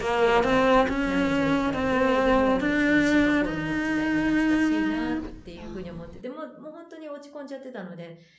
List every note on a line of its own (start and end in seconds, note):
0.00 0.43 A#3
0.43 0.87 C4
0.88 1.73 C#4
1.73 2.60 C4
2.60 3.45 D4
3.45 5.19 D#4